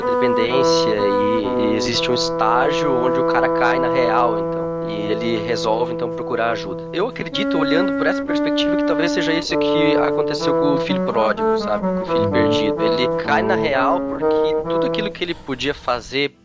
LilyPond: \new Staff \with { instrumentName = "bassoon" } { \time 4/4 \tempo 4 = 127 b4 e4 b4 b,4 | e1~ | e1~ | e2.~ e8 cis'8~ |
cis'4. d'2~ d'8 | d2 e4 fis8 gis8 | a8 gis8 fis8 e8 d4 e4 | a,4 cis4 dis4 e4 | }